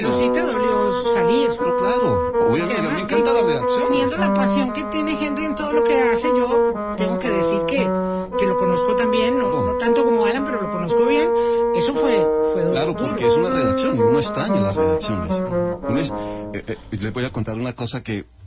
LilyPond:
\new Staff \with { instrumentName = "bassoon" } { \time 4/4 \tempo 4 = 116 b,4 b4 ais4 b4~ | b8 ais8 gis4 ais4 b4 | g4 gis2 ais4 | b8 ais8 gis8 fis8 e4 fis4 |
b2. ais4 | gis4 ais2 dis4~ | dis4 gis8 ais8 c'4 ais8 gis8 | g8 dis8 gis8 fis8 f8 cis8 gis,4 | }